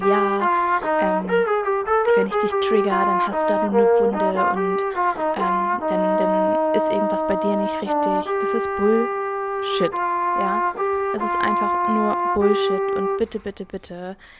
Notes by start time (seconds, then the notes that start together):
0.00 G4
0.40 F4
0.82 D#4
1.28 A#4
1.46 G#4
1.64 G4
1.86 A4
2.05 A#4
2.31 G#4
2.50 G4
2.89 F4
3.32 D#4
3.71 A#3
4.13 D#4
4.36 F4
4.56 G4
4.95 F4
5.16 D#4
5.39 F4
5.80 D#4
7.85 D4
8.25 G4
9.92 F4
10.77 G4
11.19 F4
12.40 G4